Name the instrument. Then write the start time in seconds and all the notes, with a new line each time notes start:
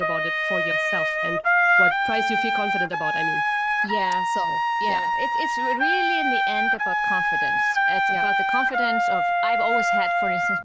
trumpet
0.00 D#5
1.44 F5
1.90 G5
2.91 G#5
3.88 A#5
5.79 G5
6.78 G#5
7.75 G5
8.72 F5